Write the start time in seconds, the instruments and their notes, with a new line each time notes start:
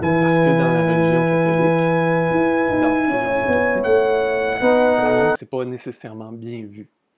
0.00 tuba E3, trombone E4, horn B4, trumpet G#5
2.30 tuba E4
2.68 tuba D#4
3.07 tuba C#4, horn C#5
3.47 tuba B3
3.83 tuba A3, trumpet F#5
4.60 tuba B3, trombone D#4, horn B4
4.99 horn A4